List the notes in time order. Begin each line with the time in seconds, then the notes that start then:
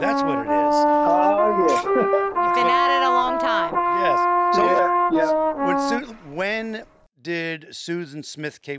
0.00 C#4
0.45 D4
1.37 F4
1.85 G4
2.34 F4
3.25 E4
3.74 F4
5.13 D#4
5.55 C#4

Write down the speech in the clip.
That's what it is. Oh yeah, You've been at it a long time. Yes. So yeah, yeah. When Su- when did Susan Smith case?